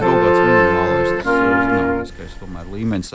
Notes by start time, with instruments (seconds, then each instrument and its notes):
0.00 bassoon F3, clarinet F4, oboe A4, flute C5
1.22 bassoon A#2, clarinet C#4, oboe F4, flute A#4